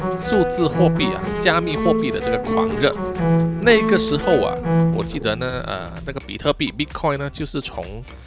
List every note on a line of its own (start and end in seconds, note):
0.00 0.23 F#3
0.23 0.72 B3
0.73 0.97 E3
0.99 1.24 F#3
1.25 1.73 G#3
1.73 2.19 A3
2.19 2.44 B3
2.46 2.70 A3
2.72 2.96 G#3
2.96 3.19 F#3
3.19 3.68 E3
3.70 4.19 A3
4.20 4.64 B3
4.64 5.13 E3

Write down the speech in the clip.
数字货币啊，加密货币的这个狂热，那个时候啊，我记得呢，呃，那个比特币 Bitcoin 呢，就是从